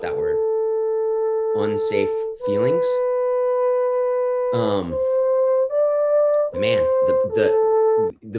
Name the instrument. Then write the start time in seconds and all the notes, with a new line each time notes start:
horn
0.00 A4
2.40 B4
4.89 C5
5.70 D5
6.52 C5
7.29 A4